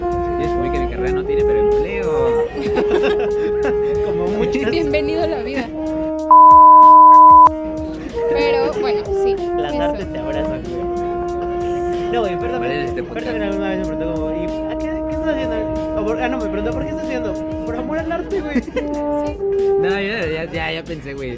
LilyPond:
\new Staff \with { instrumentName = "horn" } { \time 4/4 \tempo 4 = 96 f'4. fis'8 gis'4 ais'4 | gis'1~ | gis'4 dis'2.~ | dis'4 ais'4 gis'8 g'8 f'8 d'8 |
dis'4 f'2.~ | f'4 dis'2.~ | dis'1~ | dis'2 d'4 g'4 | }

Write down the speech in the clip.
Yo descubrí que mi carrera no tiene, pero empleo. Como muchas. Bienvenido a la vida. Pero bueno, sí. Las eso. artes te abrazan, güey. No, güey, Fer también, ¿Cuál es este también alguna vez me preguntó como, ¿y a qué, qué estás haciendo? O por- ah, no, me preguntó, ¿por qué estás haciendo? Por amor al arte, güey. Sí. No, yo ya, ya, ya pensé, güey.